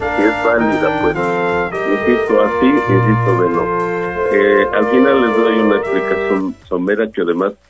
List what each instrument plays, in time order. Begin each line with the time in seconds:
0.00 tuba A#3, trombone D4, horn A#4, trumpet F5
0.56 tuba D#3, trombone D#4, trumpet G5
0.84 trombone D4
1.13 tuba F3, trombone C4, horn A4, trumpet F5
1.69 tuba G3, trombone G4, horn A#4, trumpet D#5
2.00 tuba A3
2.27 tuba A#3, trombone F4, trumpet D5
2.86 tuba A#2
3.43 tuba F3, horn A4, trumpet C5
4.13 tuba A3, horn C5
4.71 tuba A#3, horn A#4, trumpet D5
5.27 tuba A3
5.82 tuba G3, trombone G4, trumpet E5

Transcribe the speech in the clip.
si es válida, pues. Insisto así, insisto de no. Eh, al final les doy una explicación somera que además